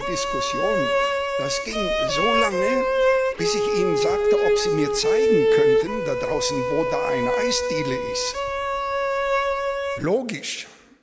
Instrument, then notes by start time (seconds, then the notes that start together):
violin
0.00 C#5
1.72 D#5
2.08 C#5
2.51 C5
3.38 G#4
5.02 A4
5.86 B4
8.33 C#5